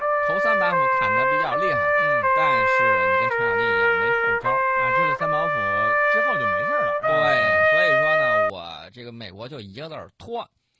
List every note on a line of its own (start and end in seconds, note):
0.00 0.71 D5
0.71 1.45 C5
1.51 2.23 D5
2.23 3.30 C5
3.30 4.41 A#4
4.44 5.18 C5
5.20 7.02 D5
7.02 8.50 D#5